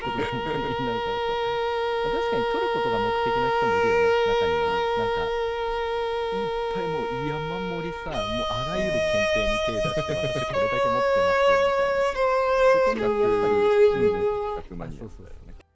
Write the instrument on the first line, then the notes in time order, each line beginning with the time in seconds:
violin
0.00 A#4
8.13 D#5
10.53 C#5
12.14 C5
12.98 G#4